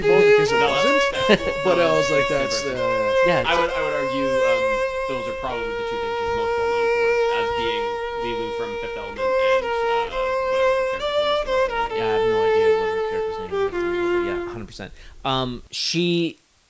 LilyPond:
\new Staff \with { instrumentName = "violin" } { \time 4/4 \tempo 4 = 131 gis'4 ais'8 cis''4 c''8 cis''4~ | cis''2 c''4. b'8 | c''1 | ais'1~ |
ais'1 | c''4 ais'4 c''2 | d''4 c''8 ais'8 a'2~ | a'4. g'8 f'2 | }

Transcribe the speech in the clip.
you both in case it No, that's- wasn't. That's, cool. But No, I it's- was like, it's that's person. uh, yeah. I would I would argue um, those are probably the two things she's most well known for, as being Leeloo from Fifth Element and uh, whatever her character's name is from Resident Evil. Yeah, I have no idea what her character's name in Resident Evil, but yeah, hundred percent. Um, she,